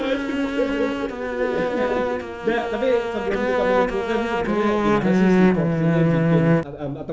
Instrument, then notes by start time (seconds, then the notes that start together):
cello
0.00 C#4
1.09 B3
2.20 A#3
3.34 B3
3.88 A#3
4.46 G#3
5.02 F#3
5.55 E3